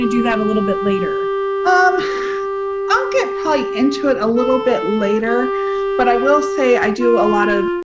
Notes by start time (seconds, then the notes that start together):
0.00 G4
4.34 A4
5.25 G4
6.98 F4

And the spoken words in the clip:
to do that a little bit later? Um, I'll get probably into it a little bit later, but I will say I do a lot of